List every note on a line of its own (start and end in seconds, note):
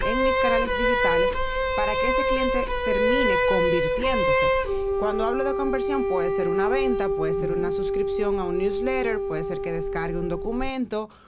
0.01 0.65 C5
0.65 1.32 B4
1.33 2.66 C5
2.67 4.00 B4
4.02 4.65 C5
4.65 10.65 G4